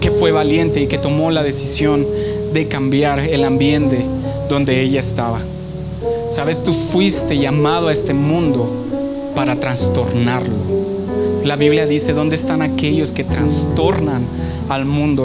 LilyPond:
\new Staff \with { instrumentName = "tuba" } { \time 4/4 \tempo 4 = 135 gis2 cis'4 cis4 | gis2.~ gis8 ais8~ | ais8 c'4 cis'4 fis4.~ | fis4. ais4 b8 e'8 dis'8 |
cis'8 b8 a8 gis8 fis4 b4 | cis'4 d'8 cis'8 b4 fis4 | g4 gis4 a4 b4 | c'4 fis4 d4 g4 | }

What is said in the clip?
que fue valiente y que tomó la decisión de cambiar el ambiente donde ella estaba. Sabes, tú fuiste llamado a este mundo para trastornarlo. La Biblia dice, ¿dónde están aquellos que trastornan al mundo?